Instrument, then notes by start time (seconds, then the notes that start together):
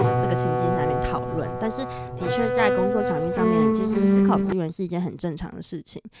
double bass
0.00 B2
2.25 B3
3.37 A3
3.93 G3